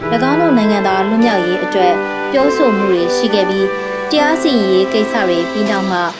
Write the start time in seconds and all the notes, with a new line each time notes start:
0.00 E3 E4 G#4 B4
0.59 A3 A4 C5
0.88 G3
1.17 F#3 D4 D5
1.76 G3 G4 B4
2.35 A3 C4 F#4 C5
2.95 B3 G4 D5
3.27 D4
3.56 G3 G4 B4
4.15 C4 C5 E5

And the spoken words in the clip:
င်းတို့နိုင်ငံသားလွတ်မြောက်ရေးအတွက်ပြောဆိုမှုတွေရှိခဲ့ပြီးတရားစီရင်ရေးကိစ္စတွေပြီးနောက်မှ